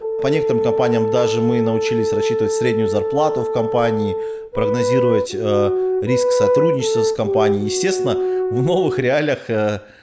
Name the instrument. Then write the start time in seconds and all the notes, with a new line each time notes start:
horn
0.00 A4
4.53 B4
5.30 F#4
6.06 B4
6.79 A4
7.21 G4
7.58 F#4